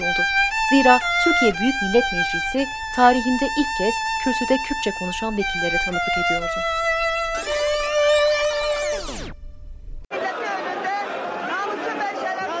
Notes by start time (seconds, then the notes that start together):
0.00 G5
0.51 A5
1.01 F5
1.53 G5
2.57 A5
5.39 G5
5.92 F5
6.41 E5
7.46 D5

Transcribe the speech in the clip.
oldu. Zira Türkiye Büyük Millet Meclisi tarihinde ilk kez kürsüde Kürtçe konuşan vekillere tanıklık ediyordu.